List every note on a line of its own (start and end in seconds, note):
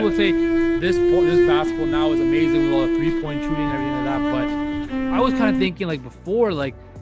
0.00 0.81 E4
0.83 1.62 F4
1.62 3.24 E4
3.25 4.88 D4
4.89 5.67 C4